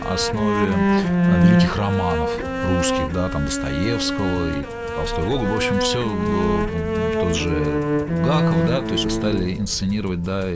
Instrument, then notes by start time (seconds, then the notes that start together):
cello
0.00 A#3
0.34 G#3
0.68 G3
1.03 F3
1.69 A#3
2.41 C4
3.10 C#4
4.63 A#3
5.32 B3
6.03 G#3
6.68 A3
7.38 D3
8.08 E3
8.76 A2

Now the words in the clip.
основе а, великих романов русских, да, там, Достоевского и Толстой Гоголь, в общем, все э, тот же Булгаков, да, то есть стали инсценировать, да,